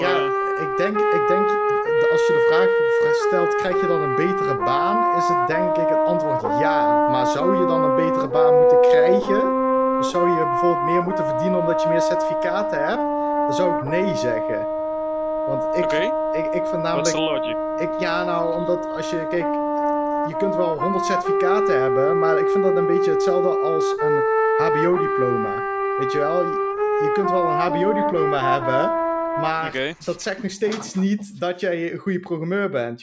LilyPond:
\new Staff \with { instrumentName = "trombone" } { \time 4/4 \tempo 4 = 65 g'4 gis'4 ais'4. gis'8 | g'4 f'4 dis'4 d'4 | c'4 b4 c'4 f'4 | dis'2 d'4 dis'4~ |
dis'1~ | dis'4 d'4 dis'8 f'8 g'4~ | g'2 a'4 g'4~ | g'4 gis'8 f'8 d'8 g'16 f'16 e'4 | }